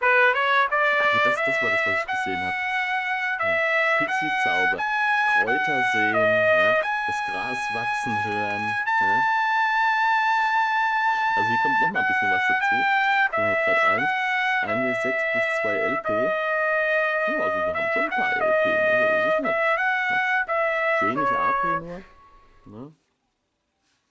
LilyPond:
\new Staff \with { instrumentName = "trumpet" } { \time 4/4 \tempo 4 = 88 b'8 cis''8 d''4 e''4 fis''4~ | fis''4 e''4 fis''4 gis''4 | fis''4 dis''4 gis''2~ | gis''4 a''2.~ |
a''4. fis''4 g''4 e''8~ | e''8 fis''4 e''2 dis''8~ | dis''2 e''8 fis''8 dis''4~ | dis''8 e''8 fis''4 e''4 cis''4 | }